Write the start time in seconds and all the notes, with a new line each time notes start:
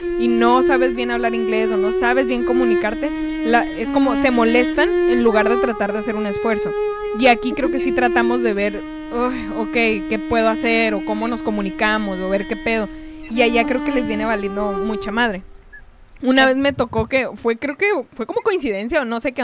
0.00 F4
0.94 F#4
2.38 F4
2.86 D#4
3.84 C#4
4.28 D#4
4.75 F4
5.25 G4
5.70 G#4
7.61 F4
8.57 D#4
13.33 D4
14.29 G4